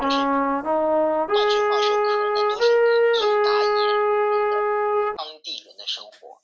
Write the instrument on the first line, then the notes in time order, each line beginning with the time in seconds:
trombone
0.00 C#4
0.64 D#4
1.28 G#4
2.59 A#4
3.20 G#4